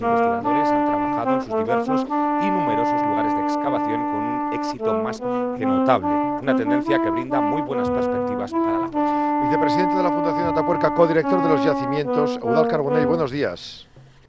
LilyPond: \new Staff \with { instrumentName = "saxophone" } { \time 4/4 \tempo 4 = 145 ais4 d'2 c'8 a8 | ais8 c'8 d'2.~ | d'2.~ d'8 a8~ | a8 b4 c'4 d'4 c'8 |
d'8 e'4 d'4 b4.~ | b8 e'4 d'2~ d'8~ | d'2. cis'4~ | cis'4 b4 ais4 b4 | }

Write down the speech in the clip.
investigadores han trabajado en sus diversos y numerosos lugares de excavación con un éxito más que notable, una tendencia que brinda muy buenas perspectivas para la próxima. Vicepresidente de la Fundación Atapuerca, codirector de los yacimientos, Eudal Carbonell, buenos días.